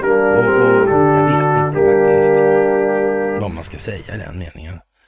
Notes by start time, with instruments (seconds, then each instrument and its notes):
0.00 tuba G3, trombone A#3, horn D4, trumpet A#4
0.43 trombone C4, horn G4
0.86 tuba D3, trombone D4, trumpet A4
1.29 horn F#4
1.72 tuba G3, trombone A#3, horn D4, trumpet G4